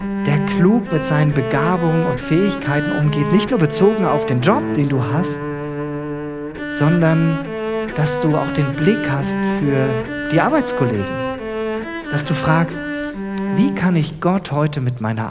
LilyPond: \new Staff \with { instrumentName = "cello" } { \time 4/4 \tempo 4 = 137 g2 c'4 a4 | b4 cis'4 d'4 gis4 | a2 a,4 d4~ | d2. d'4 |
cis'4 a4 b4 cis'4 | d'4 g4 a4 d'4 | b4 c'4 a4 e'8 d'8 | c'4 d'4 g2 | }